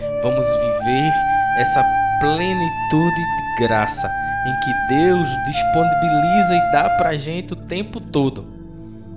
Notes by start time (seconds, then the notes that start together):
0.00 D5
0.79 G5
2.36 A5
3.96 G5
5.53 F5